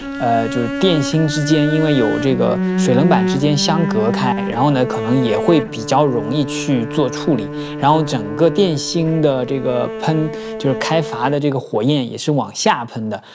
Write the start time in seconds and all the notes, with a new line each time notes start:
0.00 C#4
1.14 D4
2.28 F#3
3.39 G3
4.54 A3
5.66 D3
9.09 A3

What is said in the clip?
呃，就是电芯之间，因为有这个水冷板之间相隔开，然后呢，可能也会比较容易去做处理。然后整个电芯的这个喷，就是开阀的这个火焰也是往下喷的。